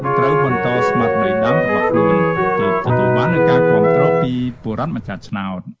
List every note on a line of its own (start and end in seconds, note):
0.00 0.47 C#3
0.00 0.48 F4
0.00 0.50 G#4
0.00 1.44 C#5
0.48 0.71 F#3
0.48 1.66 F#4
0.48 0.72 A#4
0.72 0.99 G#3
0.72 0.96 B4
0.97 1.22 A#3
0.97 1.67 C#5
1.22 1.44 F#3
1.44 1.89 B3
1.44 1.91 D#5
1.67 1.79 G#4
1.67 2.38 B4
1.79 1.91 A4
1.89 2.36 E3
1.89 2.36 G#4
1.89 2.88 C#5
2.36 2.84 F#3
2.36 2.59 F#4
2.36 2.84 A#4
2.60 2.83 E4
2.84 3.30 B2
2.84 3.34 D#4
2.84 3.31 F#4
2.84 3.82 B4
3.30 4.24 E3
3.30 4.29 B3
3.30 4.28 G#4
3.82 4.29 E5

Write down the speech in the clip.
ត្រូវបន្តស្មារតីដើមរបស់ខ្លួនទើបទទួលបាននូវការគ្រប់គ្រងពីបុរដ្ឋម្ចាស់ឆ្នោត។